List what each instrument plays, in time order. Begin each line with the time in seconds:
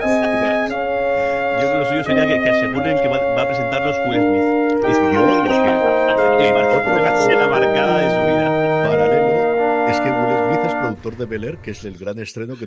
0.00 tuba C4, trombone G#4, horn D#5, trumpet G#5
0.67 tuba C#4, horn C#5, trumpet F5
2.05 tuba C4, horn D#5, trumpet D#5
2.74 tuba C#4, horn C#5, trumpet F5
4.11 tuba D4, horn A#4
4.81 tuba D#4, trombone G4, trumpet G5
5.13 tuba D4, trombone F4
5.46 tuba C4, trombone D#4, horn C5
5.80 tuba A#3
6.14 tuba G#3, trumpet F5
6.84 tuba A#3, trombone D4, horn A#4
7.17 tuba G#3
7.52 tuba G3, trombone D#4, trumpet G5
7.85 tuba F3
8.21 tuba D#3
8.88 tuba A#3, trumpet F5
9.57 trombone D4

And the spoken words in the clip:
Quizás. Yo creo que lo suyo sería que, que aseguren que va, va a presentarlos Will Smith. Yo lo que. en otro mundo- la marcada de su vida. paralelo, Es que Will Smith es productor de Bel Air, que es el gran estreno que